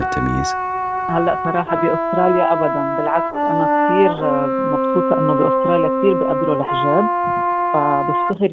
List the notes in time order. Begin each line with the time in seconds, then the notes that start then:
0.00 F#4
1.67 E4
3.33 D4
4.18 C4
6.67 F4